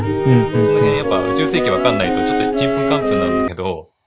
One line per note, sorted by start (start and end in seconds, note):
0.00 0.51 D#3
0.00 1.02 D#4
0.00 0.51 G4
0.00 0.50 A#4
0.51 1.01 G#3
0.51 1.01 G#4
0.51 1.01 B4
1.02 1.51 A#3
1.02 1.51 C#4
1.02 2.01 F#4
1.02 1.51 C#5
1.51 2.01 B3
1.51 1.74 B3
1.51 1.79 D#5
1.74 1.99 C#4
1.74 2.02 E5
2.02 2.52 C4
2.02 2.52 D#4
2.02 3.25 G#4
2.02 2.52 F#5
2.52 2.99 C#4
2.52 3.01 C#4
2.52 3.01 E5
2.99 3.48 G#3
2.99 3.48 C4
2.99 3.48 D#5
3.25 3.48 F#4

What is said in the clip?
うんうん。その辺やっぱ宇宙世紀わかんないとちょっとちんぷんかんぷんなんだけど、